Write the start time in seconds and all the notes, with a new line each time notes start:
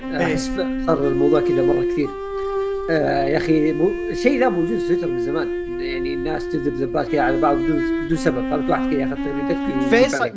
0.00 C4
1.02 F4
2.02 G4
3.03 F4
7.08 E4
8.13 C4
9.15 C#4